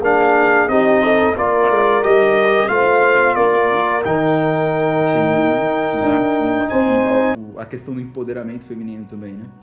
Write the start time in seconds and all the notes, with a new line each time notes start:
0.00 A#3 D4 G#4 F5
0.68 C4 D#4 G4 D#5
1.03 A4
1.36 A#3 F4 A#4 D5
1.69 G#3
2.02 G3 G4 D#5
2.68 A3 F4 C5 F5
3.35 A#3 A#4 D5
4.04 D#3 D#4 G5
5.33 D#4
6.01 D4
6.69 C4 C5 G#5